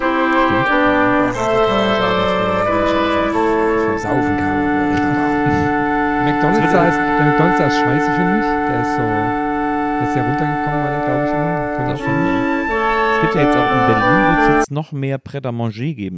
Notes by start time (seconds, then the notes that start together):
0.00 C4 E4 G4 C5
0.66 B3 D4 D5
1.34 A3 A4 C5 E5
1.68 G3
1.98 F#3 D5
2.65 G#3 E4 B4
3.32 A3 A4 C#5
3.97 D3 D4 F#5
10.69 D4
11.97 C#4 E4 A5
12.67 A3 A4 C#5
13.34 D4 D5 F#5
13.67 C4
13.98 B3 D4 G5
14.35 A3